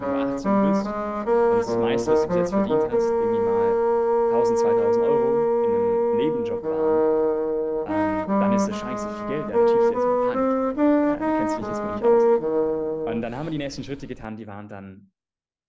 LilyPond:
\new Staff \with { instrumentName = "bassoon" } { \time 4/4 \tempo 4 = 145 cis4 g4 gis4 ais4 | ais,4 dis8 f8 g8 dis8 ais4~ | ais1~ | ais1 |
dis2. dis'4 | g4 gis2 ais4 | b4 c'4 d'4 dis'4 | gis4 ais4 dis2 | }